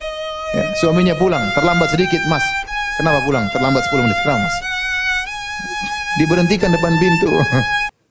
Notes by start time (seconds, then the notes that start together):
0.00 D#5
1.32 F5
1.98 G5
2.67 G#5
3.31 F5
4.61 F#5
5.26 G#5
6.59 A5
7.26 G#5